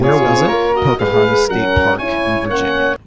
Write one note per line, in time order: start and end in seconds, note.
0.00 0.25 C#4
0.00 0.73 F4
0.00 0.47 G#4
0.00 0.75 C#5
0.28 0.48 C4
0.47 0.98 A#3
0.47 0.97 A#4
0.73 0.98 F#4
0.73 0.98 D#5
0.98 1.48 G#3
0.98 1.48 G#4
0.98 1.47 B4
0.98 1.48 F5
1.47 1.97 F#3
1.47 1.98 C#4
1.47 1.97 A#4
1.47 1.98 F#5
1.98 2.48 C#4
1.98 2.47 E4
1.98 2.96 C#5
1.98 2.47 G#5
2.48 2.96 A#3
2.48 2.96 C#4
2.48 2.96 F#5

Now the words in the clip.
where and stuff. was it? Pocahontas State Park in Virginia.